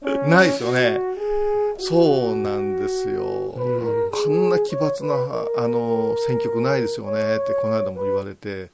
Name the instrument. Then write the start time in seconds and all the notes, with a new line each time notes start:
horn
0.02 C#4
0.60 F#4
1.16 G#4
1.78 F#4
3.56 B4
3.82 A#4
4.10 G#4
4.69 C#5
5.00 B4
5.31 A#4
7.03 C#5
7.95 B4